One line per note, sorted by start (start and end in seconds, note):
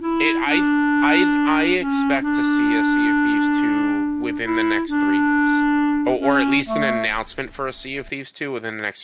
0.00 0.44 E4
0.45 1.78 D4
1.78 2.21 C#4
2.21 4.41 D4
4.43 4.87 E4
4.87 6.17 D4
6.17 6.61 C#4
6.65 7.09 A3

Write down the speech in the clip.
it I I I expect to see a Sea of Thieves 2 within the next three years. Or, or at least an announcement for a Sea of Thieves 2 within the next